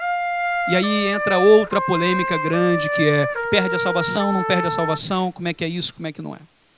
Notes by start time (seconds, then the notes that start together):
0.00 F5
0.83 D5
1.71 C5
2.52 D5
3.35 A#4
4.18 A4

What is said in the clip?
E aí entra outra polêmica grande que é: perde a salvação, não perde a salvação, como é que é isso, como é que não é?